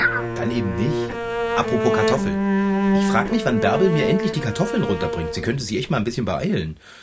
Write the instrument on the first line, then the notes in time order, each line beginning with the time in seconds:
cello
0.00 A#2
1.11 A#3
1.63 A3
2.16 G3
3.28 A3
4.34 A#3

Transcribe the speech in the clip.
Dann eben nicht. Apropos Kartoffel. Ich frag mich, wann Bärbel mir endlich die Kartoffeln runterbringt. Sie könnte sich echt mal ein bisschen beeilen.